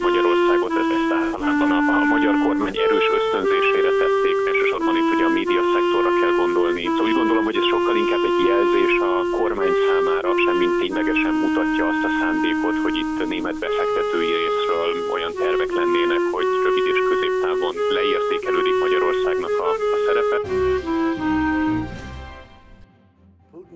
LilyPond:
\new Staff \with { instrumentName = "clarinet" } { \time 4/4 \tempo 4 = 88 f'4 e'4 d'2 | a'4 g'2 e'4 | f'2 e'4 f'4~ | f'2 g'4 f'4 |
dis'1 | gis'2~ gis'8 fis'8 f'4 | fis'2 gis'4 fis'4~ | fis'8 gis'16 a'16 gis'4 fis'8 e'8 dis'4 | }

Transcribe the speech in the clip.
Magyarországot, ezt, általában a, a magyar kormány erős ösztönzésére tették. Elsősorban itt ugye a média szektorra kell gondolni. Szóval úgy gondolom, hogy ez sokkal inkább egy jelzés a kormány számára sem mint ténylegesen mutatja azt a szándékot, hogy itt német befektetői részről olyan tervek lennének, hogy rövid és középtávon leértékelődik Magyarországnak a, a szerepe.